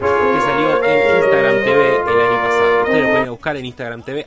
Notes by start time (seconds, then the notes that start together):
0.00 C#4 F4 G#4 C#5
0.20 C4
0.39 A#3 A#4
0.62 C5
0.81 A#4 C#5 F5
1.03 G#3
1.21 G3 D#5
1.61 A3 F4 C5
2.05 A#3 A#4 D5
2.83 C4 D#4 D#5
3.05 A4